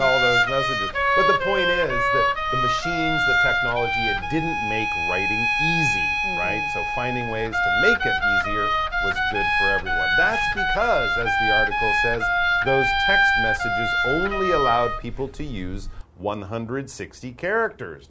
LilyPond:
\new Staff \with { instrumentName = "oboe" } { \time 4/4 \tempo 4 = 128 f''4 dis''4 cis''4 c''4 | cis''4 dis''4 f''2 | g''4 gis''2.~ | gis''1 |
f''4 fis''8 f''8 dis''4 f''8 fis''8 | gis''4 fis''4 gis''8 fis''8 f''4 | g''4 gis''4 f''4 g''4~ | g''4 f''4. dis''4. | }